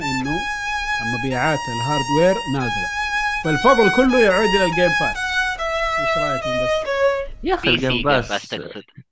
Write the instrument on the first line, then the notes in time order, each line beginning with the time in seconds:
violin
0.00 A5
0.24 G#5
1.30 A#5
2.60 G#5
3.43 F#5
4.09 G#5
4.29 A#5
4.72 G#5
5.14 F#5
5.58 E5
6.41 D#5
6.85 C#5